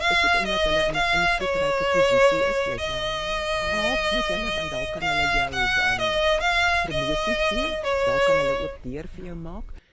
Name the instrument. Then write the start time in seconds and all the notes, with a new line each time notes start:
violin
0.00 F5
0.45 D#5
0.94 F5
1.39 C#5
2.77 D#5
5.01 F5
5.52 F#5
5.98 D#5
6.40 F5
6.90 D#5
7.83 C#5